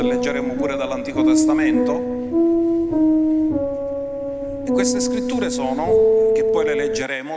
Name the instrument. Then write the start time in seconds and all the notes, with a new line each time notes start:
tuba
0.00 B3
0.55 C#4
1.14 D#4
1.72 B3
2.31 E4
2.91 D#4
3.50 C#4
4.67 B3
5.85 A3